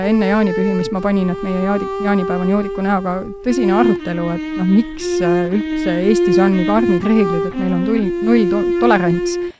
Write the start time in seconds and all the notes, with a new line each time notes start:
0.01 A4
0.96 G4
3.49 F4
3.99 D#4
4.99 F4
5.52 D#4
6.02 F4
6.52 D#4
6.76 F4
7.01 G4
7.52 C4
8.02 F4